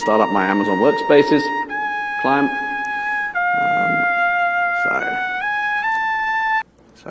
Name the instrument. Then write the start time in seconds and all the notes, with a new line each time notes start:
trumpet
0.00 A#5
1.68 G#5
3.34 F5
4.99 F#5
5.41 G#5
5.83 A5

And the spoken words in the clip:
start up my Amazon Workspaces client. Um, so, so